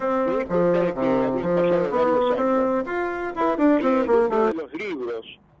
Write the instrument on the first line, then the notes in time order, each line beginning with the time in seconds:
bassoon
0.00 C4
0.49 F3
0.94 C3
1.42 F3
1.90 B3
2.36 C4
2.85 F4
3.35 E4
3.57 D4
3.81 C4
4.06 A#3
4.29 A3